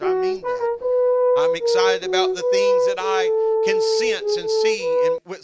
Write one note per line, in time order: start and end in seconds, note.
0.01 0.41 F#4
0.43 0.59 B4
0.59 0.79 A#4
0.81 1.60 B4
1.60 2.00 A#4
2.02 2.38 F#4
2.38 2.98 B4
3.00 4.19 A4
4.19 4.39 G#4
4.40 4.78 A4
4.78 5.18 B4